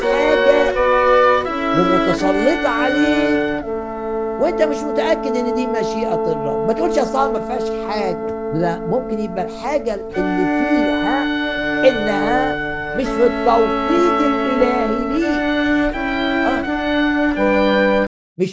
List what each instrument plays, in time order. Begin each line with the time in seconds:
0.00 bassoon A#3, cello F#4, horn C#5, oboe F#5
0.74 bassoon B3, horn B4, oboe D5
1.44 bassoon C#4, cello E4, horn A4, oboe E5
2.17 bassoon D4, cello D4, oboe F#5
2.90 bassoon D3
3.61 bassoon A3, cello C#4, oboe E5
10.12 bassoon D4, cello D4, oboe F#5
11.57 bassoon D3
13.01 bassoon A3, cello C#4, oboe E5
15.19 cello D4, bassoon D4, oboe F#5
15.92 bassoon C#4, cello E4, oboe G5
16.62 cello D4, bassoon D4, oboe F#5
17.35 bassoon G3, horn B4, oboe G5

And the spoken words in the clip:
حاجة ومتسلطة عليك وانت مش متأكد إن دي مشيئة الرب. ما تقولش أصلا ما فيهاش حاجة. لا ممكن يبقى الحاجة اللي فيها إنها مش في التوقيت الإلهي ليك. آه. مش